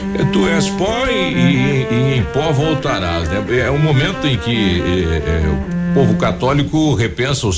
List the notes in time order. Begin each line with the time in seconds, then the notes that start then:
0.00 G3
0.90 C4
1.32 F3
1.55 G3
1.74 A3
2.21 A#3
2.61 C4
2.84 D4
3.02 E4
3.25 C4
3.49 F4
3.71 E4
3.92 D4
4.11 C4
4.35 A#3
4.53 G3
4.78 C4
5.00 A#3
5.20 A3
5.40 G3
5.66 F3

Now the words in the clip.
Tu és pó e, e, e em pó voltarás, né? É um momento em que eh, eh, o povo católico repensa os